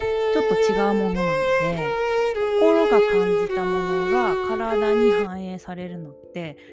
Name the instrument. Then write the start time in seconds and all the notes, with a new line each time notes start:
violin
0.00 A4
1.15 C5
1.76 A#4
2.34 G#4
3.49 F#4
4.69 G#4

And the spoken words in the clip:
ちょっと違うものなので心が感じたものが体に反映されるのって